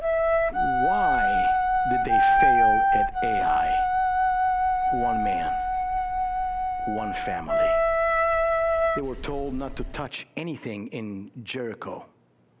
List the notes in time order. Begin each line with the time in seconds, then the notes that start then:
0.00 E5
0.52 F#5
2.06 G5
3.09 F#5
7.46 E5